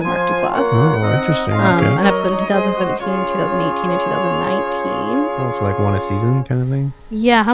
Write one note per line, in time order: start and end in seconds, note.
0.00 0.51 F3
0.00 1.00 F4
0.00 0.48 C5
0.00 0.50 G#5
0.48 0.98 C#5
0.48 1.49 F#5
0.55 1.00 A#3
1.00 1.49 C4
1.00 1.49 D#4
1.00 1.75 D#5
1.49 2.02 C#4
1.49 1.74 F4
1.49 1.99 F5
1.74 1.99 G#4
1.74 2.51 C#5
2.01 2.51 F#3
2.01 2.25 A#4
2.01 2.99 D#5
2.26 2.50 D#4
2.50 2.99 G#3
2.50 2.74 G#4
2.50 3.01 C5
2.76 3.00 F#4
2.99 6.46 C#3
2.99 6.47 F4
2.99 6.49 G#4
2.99 6.46 C#5